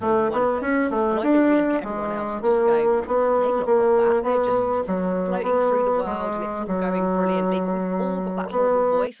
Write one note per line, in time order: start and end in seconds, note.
0.01 0.31 A3
0.32 0.61 B3
0.61 0.90 C#4
0.90 1.20 A3
1.22 1.82 D4
1.83 2.41 G#3
2.41 3.02 A#3
3.07 3.65 B3
3.65 4.22 A#3
4.22 4.83 B3
4.87 5.42 F#3
5.42 6.03 B3
6.05 6.66 G#3
6.67 8.48 F#3
8.50 9.07 B3